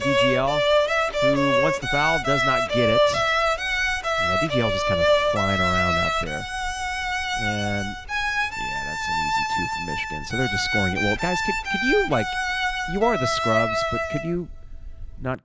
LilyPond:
\new Staff \with { instrumentName = "violin" } { \time 4/4 \tempo 4 = 134 cis''4 d''4 e''8 d''8 cis''4 | fis''4 e''4 d''4 e''4 | fis''4 e''4 d''2 | e''2 fis''2~ |
fis''2 gis''4 a''4~ | a''2. fis''4~ | fis''8 g''8 a''4 g''4 fis''4~ | fis''4 e''2. | }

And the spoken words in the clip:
DGL, who once the foul does not get it. Yeah, DGL's just kind of flying around out there. And yeah, that's an easy two for Michigan. So they're just scoring it. Well, guys, could could you like you are the scrubs, but could you not